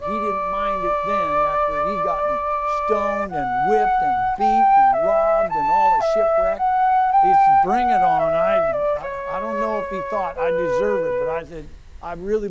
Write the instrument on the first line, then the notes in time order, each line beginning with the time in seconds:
flute
0.00 D5
3.28 F#5
4.38 G5
4.93 E5
5.49 A5
6.00 E5
6.57 F#5
7.11 G5
7.66 F#5
8.18 E5
8.72 D5
9.01 C#5
10.36 B4